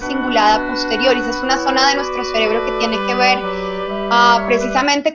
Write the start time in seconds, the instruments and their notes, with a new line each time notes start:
0.00 bassoon B2, clarinet D4, oboe F#4, flute B4
0.99 bassoon B3
1.45 clarinet E4, flute C#5
1.91 clarinet F#4, oboe B4, flute D5
2.43 bassoon A3
2.87 bassoon G3, clarinet G4
3.41 bassoon F#3
3.86 bassoon G3, flute E5
4.36 oboe C#5
4.60 oboe B4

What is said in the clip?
cingulada posterior. Y esa es una zona de nuestro cerebro que tiene que ver ah, precisamente